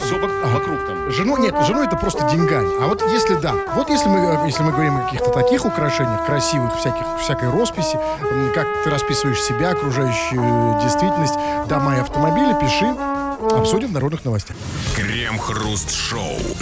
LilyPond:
\new Staff \with { instrumentName = "trombone" } { \time 4/4 \tempo 4 = 139 g'2. c'8 d'8 | e'4 d'8 g'4. a'4 | g'8 e'8 d'4. e'8 fis'4 | b4 e'2.~ |
e'2 dis'4 gis'4~ | gis'2. e'4 | d'2. cis'4 | d'2 cis'4 a4 | }